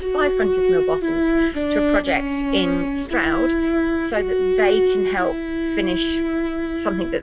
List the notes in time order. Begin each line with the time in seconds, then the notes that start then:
0.00 F#4
1.02 E4
1.54 D4
2.04 C#4
3.09 E4
4.12 F#4
5.17 E4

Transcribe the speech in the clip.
500 ml bottles to a project in Stroud so that they can help finish something that